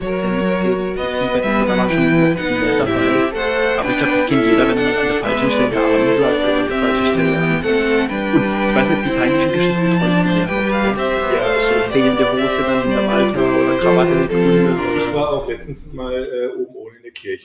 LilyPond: <<
  \new Staff \with { instrumentName = "violin" } { \time 4/4 \tempo 4 = 126 cis''2 dis''4 e''8 fis''8 | g''4 fis''4 e''4 fis''4 | g''4 e''4 fis''4 e''8 d''8 | c''4 d''4 e''4 g''4 |
fis''4 g''2. | a''2 g''8 f''8 e''4 | f''4 d''4 e''4 d''4 | c''2 a'4 ais'4 | }
  \new Staff \with { instrumentName = "violin" } { \time 4/4 ais'2 b'2~ | b'4. a'8 g'4 c''4 | b'4 a'2 b'4 | a'4. g'2~ g'8 |
a'4 b'2 c''4~ | c''4 d''8 c''8 b'4 c''4~ | c''4 d''4. c''4 b'8 | g'4 a'8 g'8 f'2 | }
  \new Staff \with { instrumentName = "viola" } { \time 4/4 fis'2. b4 | e'4 dis'4 e'4 a'4 | d'4 e'4 d'4 b4 | e'4 d'4 c'4. b8 |
c'4 d'2 e'4 | f'8 e'8 d'4 g'2 | a'4 g'2~ g'8 f'8 | e'4 f'4 c'4 d'4 | }
  \new Staff \with { instrumentName = "cello" } { \time 4/4 fis2 b4 g8 fis8 | e4 b4 c'4 a4 | b4 cis'4 d'4 gis4 | a4 b4 c'4 e4 |
a4 g2 c'4 | f2 g4 c'8 b8 | a4 b4 c'4 g4 | c4 f8 e8 f4 ais,4 | }
>>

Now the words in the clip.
sehr mitgefiebert. Das war, da war schon noch ein bisschen mehr dabei. Mhm. Aber ich glaube, das kennt jeder, wenn er mal an der falschen Stelle Abend sagt oder an der falschen ja. Stelle anfängt. Und ich weiß nicht, die peinlichen Geschichten träumt man ja noch, gell? Ja, das So stimmt. fehlende Hose dann hinterm Alter oder Krawatte nicht gefunden. Oder ich war auch letztens mal äh, oben ohne in der Kirche.